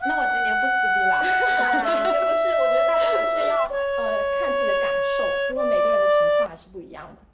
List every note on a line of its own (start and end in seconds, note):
0.00 1.83 F#5
1.83 3.67 E5
3.69 5.54 C#5
5.55 6.46 D5